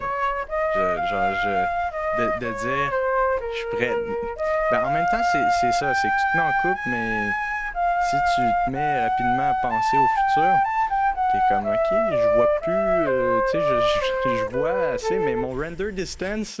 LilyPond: \new Staff \with { instrumentName = "flute" } { \time 4/4 \tempo 4 = 124 cis''4 dis''4 f''2 | dis''4 cis''4 c''4 ais'4~ | ais'4 dis''4 f''2 | g''2 gis''2 |
f''2 fis''2 | a''4 g''4 a''8 g''8 fis''4 | e''4 d''4 e''4 c''4 | d''4 c''4 b'4 a'4 | }